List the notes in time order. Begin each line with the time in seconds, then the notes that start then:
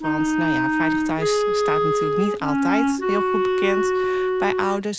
0.00 D#4
1.17 G#4
2.40 C#4
2.98 F#4